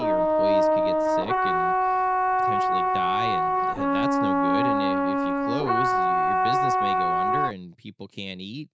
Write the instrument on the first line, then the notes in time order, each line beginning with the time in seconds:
trombone
0.00 D#4
1.28 F#4
3.76 C#4
5.67 F#4